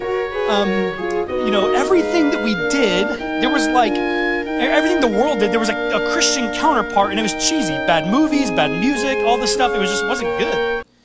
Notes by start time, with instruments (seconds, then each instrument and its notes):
0.00 horn F#4, tuba F#4, viola A#4, oboe C#5
0.31 horn G#4, viola B4
0.61 tuba F#3, horn F#4, viola A#4
0.97 horn F4, viola G#4
1.26 tuba B3, horn D#4, viola F#4, oboe D#5
1.61 tuba A#3
1.92 tuba G#3, viola B4, oboe F5
2.56 tuba A#3, horn D4, viola A#4
3.18 tuba D#4, horn D#4, oboe G5
3.81 tuba D4, horn F4, oboe G#5
4.45 horn D#4, tuba D#4, oboe G5
5.11 tuba A#3, horn D4, oboe F5
7.01 horn D#4, tuba D#4, oboe G5
7.67 tuba C#4
8.29 tuba C4, viola G#4, oboe G#5
8.92 tuba G#3, horn G#4, viola C5
9.55 tuba C#4, viola C#5, oboe F5
10.18 tuba A#3, horn A#4, oboe G5